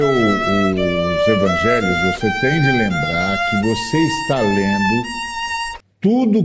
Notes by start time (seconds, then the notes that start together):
0.00 E5
0.77 D5
1.45 E5
1.80 F5
2.19 G5
2.90 F5
3.62 A#5
4.35 A5
5.03 A#5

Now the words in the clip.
o, os evangelhos, você tem de lembrar que você está lendo tudo